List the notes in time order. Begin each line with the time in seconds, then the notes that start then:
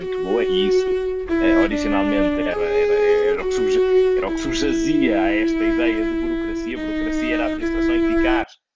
0.00 F#4
1.28 E4
1.70 D4
2.51 G#4
3.40 F#4
4.27 E4
6.75 D#4
7.61 E4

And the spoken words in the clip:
muito boa e isso eh, originalmente era, era, era, o que subja, era o que subjazia a esta ideia de burocracia. A burocracia era a administração eficaz